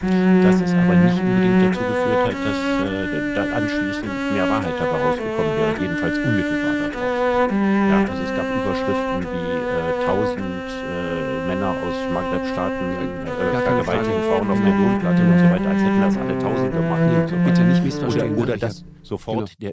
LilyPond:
\new Staff \with { instrumentName = "cello" } { \time 4/4 \tempo 4 = 104 fis4 f4 fis4 b4 | cis'4 d'2 cis'4 | b4 a4 d'2 | b4 g4 c'2 |
b2 c'2~ | c'2. b4 | a4 g4 f4 g4 | c4 e4 f4 d4 | }